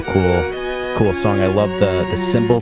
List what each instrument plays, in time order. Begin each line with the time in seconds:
0.00 cello A#3, viola F#4, violin A#4 F#5
0.51 cello B3, violin D#5 G#5
1.04 cello C#4, viola F4, violin C#5
1.56 cello F#3, viola F#4, violin A#5
2.07 viola F4